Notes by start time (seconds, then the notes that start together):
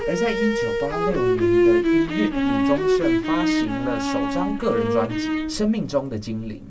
0.00 A#4
0.90 G#4
1.15 F#4
1.39 F4
1.84 E4
2.09 D#4
2.31 C#4
2.77 F#4
3.01 E4
3.23 D#4
3.67 C#4
4.62 A#3
5.09 D#4